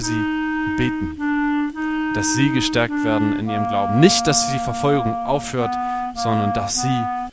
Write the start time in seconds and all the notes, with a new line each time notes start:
0.01 D#4
1.16 D4
1.72 D#4
2.86 D4
3.43 A#3
5.56 B3
6.13 A#3
6.74 B3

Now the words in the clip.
sie beten. Dass sie gestärkt werden in ihrem Glauben. Nicht, dass die Verfolgung aufhört, sondern dass sie